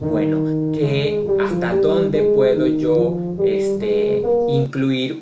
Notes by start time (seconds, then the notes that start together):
0.00 D#3
0.82 G#3
1.27 G3
1.49 F3
1.70 G3
2.13 G#3
2.53 D#3
2.94 F3
3.37 G3
3.80 G#3
4.23 A#3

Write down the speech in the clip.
bueno, que hasta dónde puedo yo este, incluir